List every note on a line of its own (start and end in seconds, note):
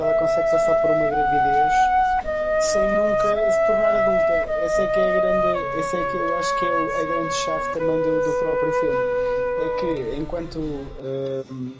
0.00 1.10 E5
1.10 2.21 F#5
2.24 3.34 D#5
3.34 4.45 E5
4.46 5.54 D#5
5.54 7.76 C#5
7.78 10.00 B4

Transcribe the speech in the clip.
ela consegue passar por uma gravidez sem nunca se tornar adulta. Essa é que é a grande, essa é que eu acho que é a grande chave também do, do próprio filme. É que enquanto, hum,